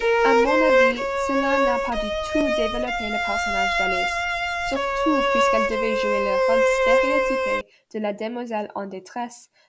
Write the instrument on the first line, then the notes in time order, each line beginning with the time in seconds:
violin
0.00 A#4
0.45 C5
0.96 C#5
1.92 D#5
2.87 F5
4.75 C#5
5.70 C5